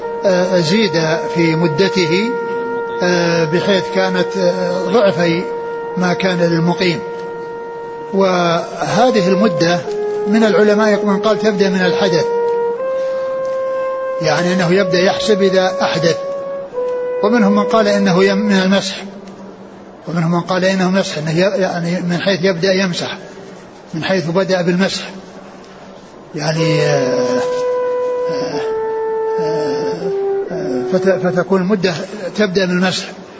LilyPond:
\new Staff \with { instrumentName = "horn" } { \time 4/4 \tempo 4 = 61 ais'1~ | ais'1~ | ais'4 c''4 gis'2 | ais'4 c''2 cis''4~ |
cis''4 b'2 a'4~ | a'1~ | a'2. b'4~ | b'4 a'4. g'8 fis'4 | }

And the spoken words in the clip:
آه، زيد في مدته آه، بحيث كانت آه، ضعفي ما كان للمقيم. وهذه المدة من العلماء من قال تبدأ من الحدث. يعني أنه يبدأ يحسب إذا أحدث. ومنهم من قال إنه من المسح. ومنهم من قال إنه مسح إنه يعني من حيث يبدأ يمسح من حيث بدأ بالمسح. يعني آآ آآ آآ فتكون المدة تبدأ من المسح.